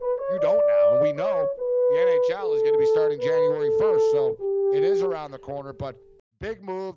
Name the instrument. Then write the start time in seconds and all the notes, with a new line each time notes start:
horn
0.00 B4
0.18 C#5
0.37 D5
1.15 C#5
1.57 B4
2.39 A4
3.17 B4
3.57 A4
4.39 G4